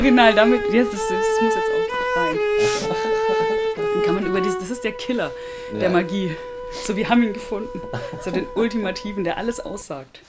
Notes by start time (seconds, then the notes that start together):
0.02 G#4
0.95 A4
1.88 B4
2.33 G#4
2.81 A4
3.76 G#4
4.21 F#4
4.69 B4